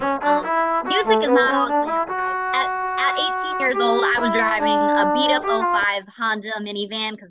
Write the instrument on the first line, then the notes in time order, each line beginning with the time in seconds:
trombone
0.00 C#4
0.22 D4
0.43 E4
0.85 F#4
1.04 A3
1.25 B3
1.47 C#4
1.67 D4
1.86 E4
2.08 F#4
3.73 G4
4.18 E4
4.58 D4
5.43 G4
5.60 F4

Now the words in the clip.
Um, music is not all glamour, guys. At at 18 years old, I was driving a beat up 05 Honda minivan because